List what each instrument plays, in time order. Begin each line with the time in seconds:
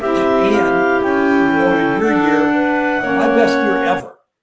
0.00 double bass C4, saxophone E4, clarinet G4 E5
0.51 clarinet F5
1.01 double bass C#4, clarinet G5
1.52 clarinet A4
2.02 double bass D4, saxophone D4, clarinet F#5
2.54 clarinet B4
3.01 double bass A#3, saxophone C#4, clarinet C#5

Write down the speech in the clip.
And you noted your year. Uh, my best year ever